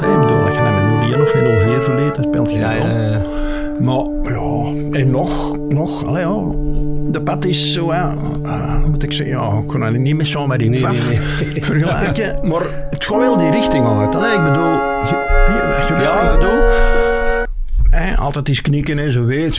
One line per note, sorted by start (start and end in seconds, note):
0.00 1.09 D3
0.00 0.54 A3
0.00 1.12 F#4
0.00 1.10 D5
0.54 1.09 D4
1.11 2.16 A3
1.11 13.10 A4
1.11 1.64 A#4
1.11 2.17 E5
1.64 2.18 C#4
2.16 4.34 D4
2.16 13.09 D4
2.16 14.17 F#5
4.37 12.00 D3
12.03 13.11 C#4
13.10 14.17 C4
13.10 14.17 D#4
13.10 15.28 G#4
14.17 15.26 C#4
14.17 16.35 C#4
14.17 16.37 F5
15.26 16.35 G#4
15.26 17.45 C#5
16.35 17.45 A#3
16.35 17.44 A#4
16.35 17.45 F#5